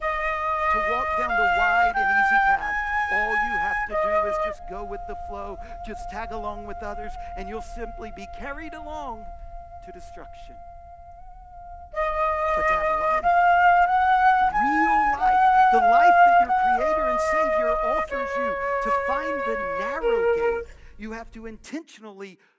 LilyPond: \new Staff \with { instrumentName = "flute" } { \time 4/4 \tempo 4 = 93 dis''2 f''4 g''4 | gis''2 dis''4 f''4~ | f''1~ | f''1~ |
f''2~ f''8 dis''4.~ | dis''8 f''4 fis''4 gis''4 fis''8~ | fis''8 f''4 fis''8 dis''2 | cis''2. ais'4 | }